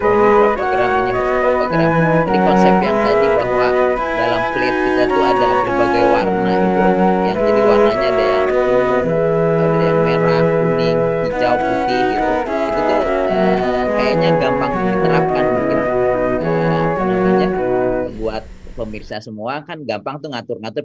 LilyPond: <<
  \new Staff \with { instrumentName = "flute" } { \time 4/4 \tempo 4 = 106 dis''4 fis''4 dis''4 gis''4 | fis''4 e''4 dis''4 gis''4~ | gis''4 ais''4 gis''4 fis''4~ | fis''4 e''2 dis''4 |
e''1 | fis''2 e''2 | dis''4 cis''2 dis''4~ | dis''4 cis''2 b'4 | }
  \new Staff \with { instrumentName = "flute" } { \time 4/4 b'4 cis''4. b'4. | ais'4 b'2.~ | b'4 cis''4. b'8 ais'4~ | ais'4 b'4 cis''4 b'4~ |
b'1~ | b'4. ais'8 gis'4 fis'4~ | fis'8 gis'4. fis'4. e'8 | fis'8 dis'8 gis'4 fis'2 | }
  \new Staff \with { instrumentName = "horn" } { \time 4/4 gis'4 fis'2 e'8 dis'8 | cis'4 gis'4 fis'4 e'4 | fis'2 f'4 cis'4~ | cis'4 gis'4 fis'2 |
gis'1 | dis'8 e'8 fis'8 dis'8 e'8 dis'8 cis'8 ais8 | b2 ais4 b4~ | b2 ais4 dis'4 | }
  \new Staff \with { instrumentName = "cello" } { \time 4/4 gis4 ais4 b4 e4 | fis4 gis8 ais8 b4 e'4 | dis'4 cis'8 b8 cis'4 fis4~ | fis4 gis4 ais4 b4 |
e1 | b8 cis'8 dis'8 b8 cis'8 b8 ais8 fis8 | b8 gis8 e8 cis8 fis8 e8 dis8 cis8 | b,4 e4 fis4 b,4 | }
>>